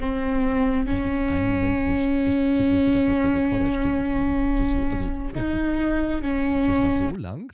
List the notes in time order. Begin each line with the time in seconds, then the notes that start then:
0.00 C4
0.85 C#4
5.34 D#4
6.21 C#4